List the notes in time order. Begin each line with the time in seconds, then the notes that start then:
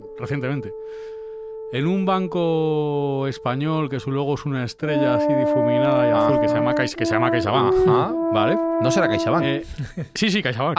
0.00 A4
4.81 D4
6.96 E4
7.51 F#4
8.05 E4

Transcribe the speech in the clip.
recientemente. En un banco español que su logo es una estrella así difuminada y azul que se llama, Caixa- que se llama CaixaBank. Ajá. ¿vale? No será CaixaBank. Eh, sí, sí, CaixaBank.